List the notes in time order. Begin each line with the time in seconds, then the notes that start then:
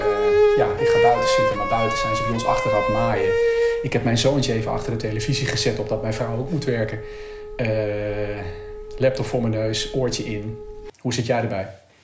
0.00 G#4
0.78 A#4
1.14 C5
1.54 C#5
2.34 C5
3.12 A#4
3.90 G#4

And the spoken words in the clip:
ja, ik ga buiten zitten. Maar buiten zijn ze bij ons achter aan het maaien. Ik heb mijn zoontje even achter de televisie gezet, opdat mijn vrouw ook moet werken. Uh, laptop voor mijn neus, oortje in. Hoe zit jij erbij?